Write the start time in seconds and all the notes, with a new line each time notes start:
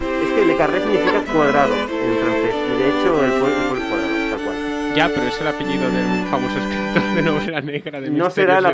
0.00 C4 E4 G4 C5
0.61 B3 D4 D5
0.92 A4
1.25 G#3 B3 B4 E5
1.70 D5
1.86 A3 E4 A4 C5
2.50 B3 D4 D5
2.83 G4
3.12 C4 E5
3.42 D4 F5
3.74 C#4 E4 A4 G5
4.37 D4 F#5
5.63 F#3 A5
6.21 B4 G5
6.28 G3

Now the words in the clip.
Es que Le Carré significa cuadrado en francés, y de hecho el, pue- el pueblo es cuadrado, tal cual. Ya, pero es el apellido del famoso escritor de novela negra de No será la